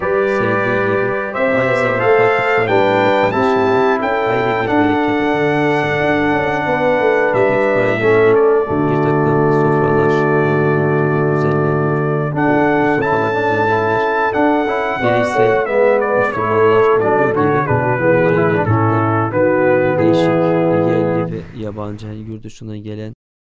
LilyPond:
<<
  \new Staff \with { instrumentName = "trumpet" } { \time 4/4 \tempo 4 = 90 d''2 e''4 f''4 | g''4 a''4 g''4 fis''4~ | fis''2. e''4~ | e''8 d''2.~ d''8~ |
d''2~ d''8 fis''4 a''8~ | a''4. fis''2 e''8 | d''8 cis''4 d''8 cis''8 b'4. | a'4 b'4 gis'2 | }
  \new Staff \with { instrumentName = "horn" } { \time 4/4 b'2 c''2 | b'4 g'4 a'2~ | a'2 b'2 | a'4 fis'2.~ |
fis'2~ fis'8 a'4.~ | a'2~ a'8 d''8 cis''8 b'8~ | b'8 a'2 gis'16 fis'16 gis'4 | e'4 fis'4 e'2 | }
  \new Staff \with { instrumentName = "trombone" } { \time 4/4 g'2. a'4 | d'4 e'2 d'4~ | d'1 | cis'4 a2.~ |
a2~ a8 d'4 e'8 | d'8 e'4 d'8 e'8 fis'4 b8~ | b8 e'4 d'8 fis'8 d'8 b8 e'16 d'16 | cis'4 b2. | }
  \new Staff \with { instrumentName = "tuba" } { \time 4/4 g2 c'8 b8 a4 | g4 c'4 cis'4 d'4 | d4 d'8 cis'8 b8 a8 g4 | a4 d2.~ |
d2~ d8 d'4 cis'8~ | cis'4. d'8 cis'8 b8 a8 gis8~ | gis8 a4 fis8 d8 b,8 e4 | a,4 dis4 e2 | }
>>